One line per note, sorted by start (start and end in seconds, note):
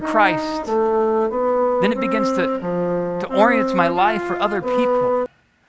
0.00 0.66 D#4
0.66 1.29 A3
1.29 1.94 B3
1.94 2.60 C4
2.60 3.26 F3
3.28 3.94 C4
3.95 4.61 F4
4.62 5.26 B3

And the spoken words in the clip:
Christ, then it begins to, to orient my life for other people.